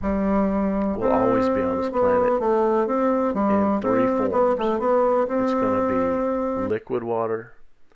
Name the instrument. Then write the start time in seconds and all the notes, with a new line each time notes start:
bassoon
0.02 G3
1.00 C4
1.91 B3
2.39 A3
2.86 C4
3.34 G3
3.82 C4
4.31 B3
4.58 A3
4.79 B3
5.27 C4